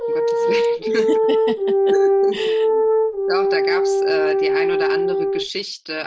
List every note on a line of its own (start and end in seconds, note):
0.00 0.78 A#4
0.80 1.57 A4
1.57 2.35 G4
2.36 3.12 A4
3.12 5.46 G4